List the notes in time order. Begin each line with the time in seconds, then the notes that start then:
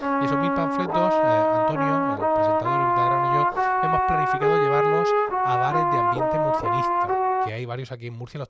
0.00 C#4
0.92 D#4
1.74 C#4
2.21 D#4
2.64 F4
3.55 F#4
4.40 G#4
5.30 F#4
5.72 F4
6.18 D#4
6.64 F4
7.08 F#4